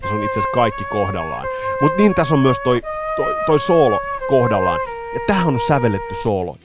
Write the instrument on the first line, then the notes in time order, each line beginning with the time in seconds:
flute
0.02 C5
0.70 C#5
1.42 C5
2.07 C#5
2.83 D#5
3.49 C#5
4.20 C5
4.86 A#4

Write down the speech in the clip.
Tässä on itse asiassa kaikki kohdallaan. Mutta niin tässä on myös toi, toi, toi soolo kohdallaan. Ja tähän on sävelletty soolo.